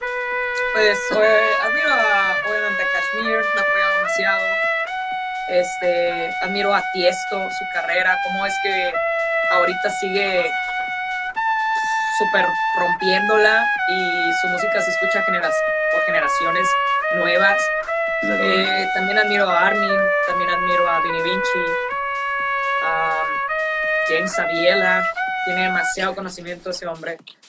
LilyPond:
\new Staff \with { instrumentName = "trumpet" } { \time 4/4 \tempo 4 = 74 b'4. cis''8 d''4 cis''4 | d''4 e''4 fis''2~ | fis''2 g''4 e''4 | fis''2 a''2 |
gis''4 fis''4 e''4 dis''4 | cis''4 dis''4 e''4 fis''4 | e''8 d''8 cis''4 b'4 cis''4~ | cis''4 dis''4 e''4 fis''4 | }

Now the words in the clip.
pues eh, admiro a, obviamente a Kashmir, me ha apoyado demasiado. Este, admiro a Tiesto, su carrera, cómo es que ahorita sigue súper rompiéndola y su música se escucha generas, por generaciones nuevas. Eh, también admiro a Armin, también admiro a Vinny Vinci, a James Aviela, tiene demasiado conocimiento ese hombre.